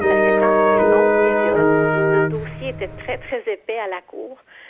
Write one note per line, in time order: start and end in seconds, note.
0.00 0.77 G3
0.00 2.31 D#4
0.00 1.15 A#4
0.00 0.38 D#5
0.41 0.77 C#5
0.77 1.54 G#3
0.77 1.54 B4
1.15 1.92 G#4
1.54 2.31 D#3
1.54 2.32 A#4
1.93 2.31 G4